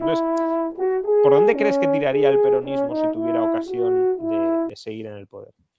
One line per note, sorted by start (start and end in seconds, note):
0.00 0.75 E4
0.78 1.03 F#4
1.03 1.52 G#4
1.52 2.05 C#4
2.10 2.62 G#4
2.63 2.88 C#4
2.88 3.13 D#4
3.13 3.65 E4
3.66 4.18 F#4
4.18 4.70 E4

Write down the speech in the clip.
Entonces, ¿Por dónde crees que tiraría el peronismo si tuviera ocasión de, seguir en el poder?